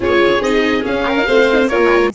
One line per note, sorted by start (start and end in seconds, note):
0.00 0.40 C#4
0.00 0.41 F4
0.00 1.05 G#4
0.00 0.42 C#5
0.40 0.82 C4
0.40 0.81 D#4
0.40 0.84 D#5
0.81 1.24 C#4
0.81 1.27 C#4
0.81 1.68 F5
1.05 1.26 A#4
1.27 1.69 A3
1.27 1.70 C4
1.27 1.69 C5
1.68 2.10 A#3
1.68 2.10 F4
1.68 2.10 A#4
1.68 2.10 C#5